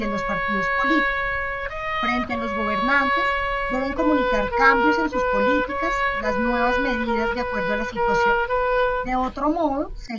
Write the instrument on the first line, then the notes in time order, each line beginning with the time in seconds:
oboe
0.00 C#5
1.69 D#5
2.29 C#5
3.96 B4
4.51 A#4
5.11 B4
5.68 C#5
6.23 B4
7.07 A#4
7.35 B4
7.95 A#4
8.48 B4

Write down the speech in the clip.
de los partidos políticos. Frente a los gobernantes, deben comunicar cambios en sus políticas, las nuevas medidas de acuerdo a la situación. De otro modo, se